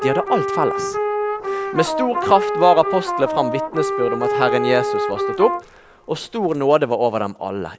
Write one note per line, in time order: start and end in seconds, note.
0.00 0.23 G#4
0.26 0.93 G4
0.93 1.39 G#4
1.43 1.75 G4
1.75 1.85 F4
1.85 2.09 D#4
2.14 2.22 F4
2.22 2.34 G4
2.34 2.80 G#4
2.82 3.05 G4
3.05 3.24 F4
3.24 3.70 D#4
3.74 4.20 G4
4.20 5.13 G#4
5.16 5.38 G4
5.38 5.62 F4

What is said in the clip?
De hadde alt felles. Med stor kraft var apostlene fram vitnesbyrd om at Herren Jesus var stått opp, og stor nåde var over dem alle.